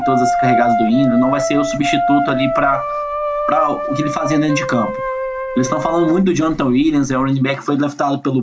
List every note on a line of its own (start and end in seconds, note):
0.00 0.90 F5
0.90 1.80 E5
1.81 2.26 F5
2.26 2.71 E5
2.71 4.47 D5
4.47 6.26 C5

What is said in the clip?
todas as carregadas do Ingram, não vai ser o substituto ali para o que ele fazia dentro de campo. Eles estão falando muito do Jonathan Williams, é o running back que foi draftado pelo